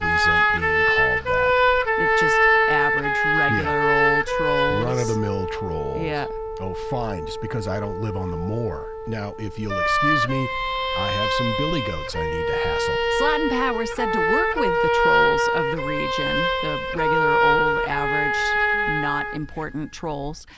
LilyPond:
\new Staff \with { instrumentName = "oboe" } { \time 4/4 \tempo 4 = 99 gis'4 a'4 b'4 a'4~ | a'4 gis'4 a'4 b'4 | a'1~ | a'1 |
d''4 c''2. | ais'2. a'4 | ais'2 c''2 | ais'4. gis'2~ gis'8 | }